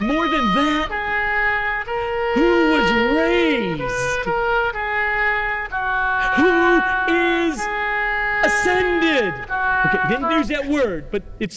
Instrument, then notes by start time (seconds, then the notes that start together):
oboe
0.00 D#5
0.90 G#4
1.86 A#4
3.79 B4
4.25 A#4
4.73 G#4
5.71 F#4
7.56 G#4
9.48 F#4
10.20 E4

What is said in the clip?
more than that, who was raised, who is ascended. Okay, he didn't use that word, but it's